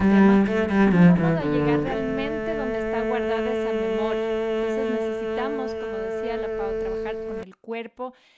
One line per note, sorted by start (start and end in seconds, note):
0.00 0.46 G3
0.47 0.69 A3
0.69 0.92 G3
0.92 1.15 F3
1.18 1.40 E3
1.40 1.86 D3
1.90 7.43 A3